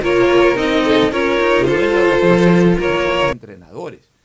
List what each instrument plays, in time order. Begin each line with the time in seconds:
0.00 cello A#3, viola F4, violin A#4 C#5
0.55 cello C4, viola D#4, violin D#5
0.84 violin A4
1.11 cello C#4, viola F4, violin A#4 C#5
1.40 cello D#4
1.64 cello F4, violin A4 C5
2.22 cello F3
2.78 cello A#3, violin A#4 C#5